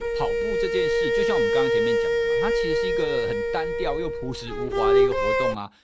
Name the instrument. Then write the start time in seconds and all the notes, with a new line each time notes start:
viola
0.00 A#4
4.47 G#4
4.71 G4
5.12 C5